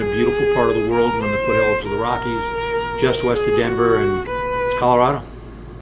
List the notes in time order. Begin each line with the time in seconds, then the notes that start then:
0.00 G#4
0.91 A#4
1.21 C5
1.85 A#4
3.33 G#4
3.64 F#4
4.26 B4